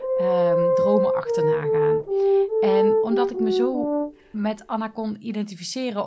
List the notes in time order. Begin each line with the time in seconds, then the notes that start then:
0.00 C5
1.25 A#4
1.61 A4
2.06 G4
2.48 A4
3.09 G4
3.33 F#4
3.72 D4